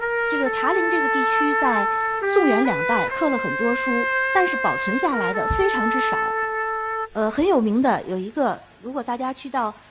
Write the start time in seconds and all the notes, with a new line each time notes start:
0.00 A#4
0.44 A4
2.22 G4
2.64 B4
3.10 C5
5.12 A#4
5.34 A4